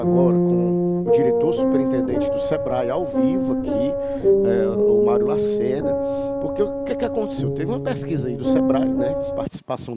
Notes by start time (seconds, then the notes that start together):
0.01 F3
1.05 A#3
1.56 C4
2.12 C#4
3.13 C4
3.67 C#4
4.22 G3
4.72 G#3
5.80 C#4
7.38 C#3
8.43 C4
8.96 C#4